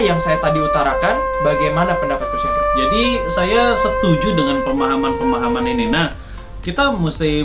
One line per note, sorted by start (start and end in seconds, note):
0.00 0.43 C5
0.43 0.86 D5
0.90 2.20 C5
2.20 3.02 D5
3.02 4.75 C5
4.76 6.06 A#4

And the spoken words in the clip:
yang saya tadi utarakan, bagaimana pendapat Coach Andrew? Jadi saya setuju dengan pemahaman-pemahaman ini. Nah, kita mesti